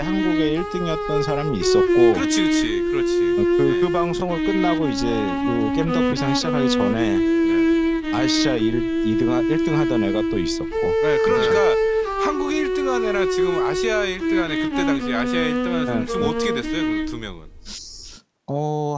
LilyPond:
\new Staff \with { instrumentName = "viola" } { \time 4/4 \tempo 4 = 112 dis'4 gis'2 fis'8 f'8 | dis'4 f'2. | dis'4 cis'2 b8 cis'8 | b4 e'2 dis'4 |
e'1 | a'2~ a'8 g'8 fis'4~ | fis'2~ fis'8 e'8 dis'8 cis'8 | b2 ais4 dis'4 | }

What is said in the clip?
한국에 1등이었던 사람이 있었고. 그렇지 그렇지 그렇지. 어, 그, 네. 그 방송을 끝나고 이제 요 겜덕 비상 시작하기 전에 네. 아시아 1, 2등, 1등 하던 애가 또 있었고. 네, 그러니까 한국의 1등 한 애랑 지금 아시아의 1등 한애 그때 당시 아시아의 1등 한 사람 네, 지금 네. 어떻게 됐어요? 그두 명은. 어,